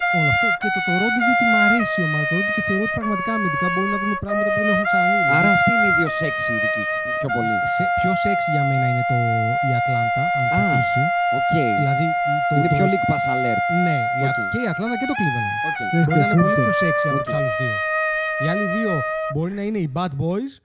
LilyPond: \new Staff \with { instrumentName = "trumpet" } { \time 4/4 \tempo 4 = 99 f''4 fis''4 f''4 dis''4~ | dis''4 cis''2 dis''4 | f''2 dis''2 | f''1~ |
f''1~ | f''1~ | f''8 fis''8 gis''4 fis''8 f''8 d''4~ | d''8 dis''2.~ dis''8 | }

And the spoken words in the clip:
Όλο αυτό. Και το Τορόντο, διότι μ' αρέσει η ομάδα του Τορόντο και θεωρώ ότι πραγματικά αμυντικά μπορεί να δούμε πράγματα που δεν έχουμε ξαναδεί. δηλαδή. Άρα αυτή είναι η δύο σεξι η δική σου, πιο πολύ. σε, πιο σεξ για μένα είναι το, η Ατλάντα, αν Α, πετύχει. οκ. Δηλαδή, η- το, είναι το- πιο leak pass alert. Ναι, η Οκ. Ατ- και η Ατλάντα και το Cleveland. Οκ. Θες Μπορεί να είναι Hunte. πολύ πιο sexy από Οκ. τους άλλους δύο. Οι άλλοι δύο μπορεί να είναι οι bad boys.